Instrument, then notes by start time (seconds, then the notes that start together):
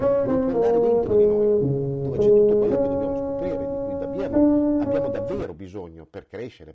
tuba
0.00 C#4
0.27 C4
0.53 A#3
1.07 G#3
1.61 C#3
2.17 G#3
2.69 C#4
4.32 D4
4.84 C#4